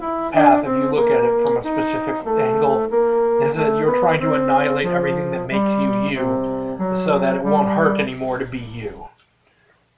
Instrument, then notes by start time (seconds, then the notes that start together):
bassoon
0.00 E4
0.33 D4
0.64 C4
0.95 A#3
1.63 D#4
2.24 A3
2.90 A#3
3.55 A3
3.85 B3
4.19 C4
4.82 F3
5.50 G3
6.12 C3
6.78 F#3
7.43 G3